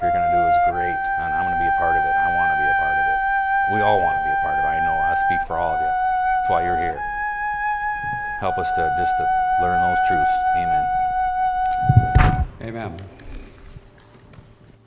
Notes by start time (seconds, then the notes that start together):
0.00 F5
0.71 G5
5.47 F#5
6.94 G#5
8.40 F#5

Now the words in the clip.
you're going to do is great, and I'm going to be a part of it. I want to be a part of it. We all want to be a part of it. I know I speak for all of you. That's why you're here. Help us to just to learn those truths. Amen. Amen.